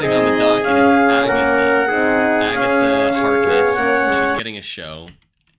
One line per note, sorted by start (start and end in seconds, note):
0.00 0.63 C4
0.00 0.62 D#4
0.00 1.26 G#4
0.00 0.63 D#5
0.63 1.26 C#4
0.63 1.88 C#4
0.63 1.25 F5
1.26 1.90 A#3
1.26 1.88 A#4
1.26 2.51 F#5
1.88 2.52 C4
1.88 2.51 D#4
1.88 3.13 G#4
2.52 3.45 C#4
2.52 3.15 C#4
2.52 3.74 F5
3.14 3.77 G#4
3.14 4.39 C#5
3.47 3.76 B3
3.74 4.06 A#3
3.74 4.39 C#4
3.74 4.36 F#5
4.06 4.37 G#3